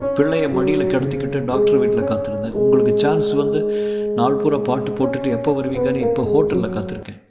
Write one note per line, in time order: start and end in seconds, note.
0.00 0.50 C#4
0.52 0.98 F#3
0.98 1.48 C#3
1.52 1.99 G#3
1.99 2.49 C#4
2.54 4.99 G#3
4.99 5.74 C#4
5.74 5.99 B3
6.00 6.24 A#3
6.24 6.49 G#3
6.52 7.02 F#3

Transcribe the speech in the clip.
பிள்ளைய மடியில் கிடத்திக்கிட்டு டாக்டர் வீட்டில் காத்திருந்தேன். உங்களுக்கு சான்ஸ் வந்து நாள் பூரா பாட்டு போட்டுட்டு எப்போ வருவீங்கன்னு இப்போ ஹோட்டலில் காத்திருக்கேன்.